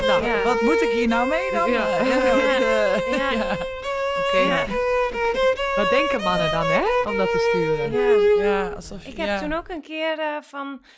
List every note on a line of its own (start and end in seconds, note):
0.00 0.21 C5
0.22 1.07 A#4
1.08 3.82 C5
3.82 4.67 C#5
4.69 5.12 B4
5.13 5.34 A#4
5.34 5.55 C5
5.56 6.18 C#5
6.18 6.60 D#5
6.60 6.82 C#5
6.85 7.06 B4
7.07 7.90 A#4
7.90 8.75 G#4